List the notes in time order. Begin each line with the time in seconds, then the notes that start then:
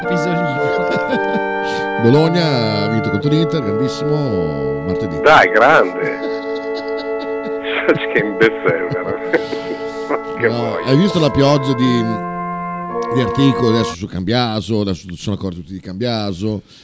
0.00 A#3 D4 D5 F5
0.54 A3 C5
1.08 G3 A#4 G5
2.15 D3 A4 F5
3.24 A3 C#4 E5
10.73 E4 C5
11.80 F3 F4
12.88 A#3 A#4 C#5